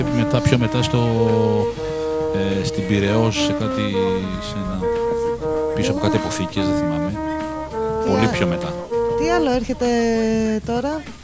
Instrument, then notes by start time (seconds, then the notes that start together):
bassoon
0.00 D4
0.57 D#4
1.14 A#3
1.75 D#3
3.03 D#4
3.33 D4
3.61 C4
3.91 A#3
4.20 G#3
4.79 A#3
5.39 D#3
5.94 D#4
6.55 D4
7.12 D#4
7.71 A3
8.29 F3
8.89 A#3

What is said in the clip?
έχω. μετά, πιο μετά στο, ε, στην Πειραιώς σε κάτι, σε ένα, πίσω από κάτι αποθήκες, δεν θυμάμαι. Τι Πολύ α- πιο μετά. Τι άλλο έρχεται τώρα;